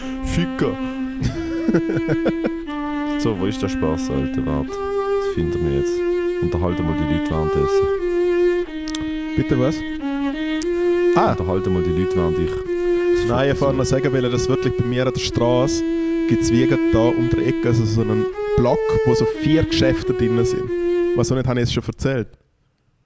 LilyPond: \new Staff \with { instrumentName = "viola" } { \time 4/4 \tempo 4 = 90 c'2 e'2 | d'4 c'2 g'4 | f'2 d'4 g'4 | f'4 dis'2 cis'8 dis'8 |
f'4 fis'2 f'4 | fis'2. e'4~ | e'2. fis'8 gis'8 | a'4 dis'8 e'8 fis'4 f'4 | }